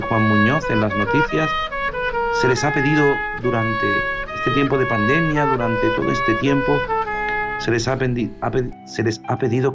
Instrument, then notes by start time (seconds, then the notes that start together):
oboe
0.00 C#5
0.62 B4
0.89 C#5
1.06 A#4
1.28 D#5
1.70 C#5
1.92 B4
2.12 A#4
2.55 G#4
3.43 C#5
4.26 D#5
4.71 C#5
5.35 A4
5.59 B4
6.00 C#5
6.45 B4
6.87 A4
7.05 G#4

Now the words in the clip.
Juan Muñoz en las noticias, se les ha pedido durante este tiempo de pandemia, durante todo este tiempo, se les ha, pedido